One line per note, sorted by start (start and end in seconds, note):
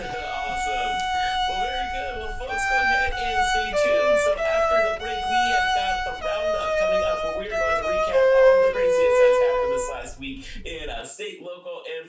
0.00 2.47 F#5
2.47 3.10 G5
3.11 3.72 F#5
3.72 4.35 D5
4.37 4.99 E5
4.99 6.21 F#5
6.21 7.46 D#5
7.50 7.81 E5
7.81 8.12 D#5
8.12 8.73 C5
8.73 9.98 B4